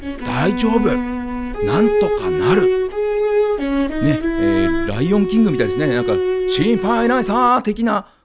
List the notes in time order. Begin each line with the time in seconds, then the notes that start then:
0.00 C#4
0.19 B3
1.54 G#4
2.19 F#4
2.91 G#4
3.58 C#4
3.89 D#4
4.21 E4
4.94 F#4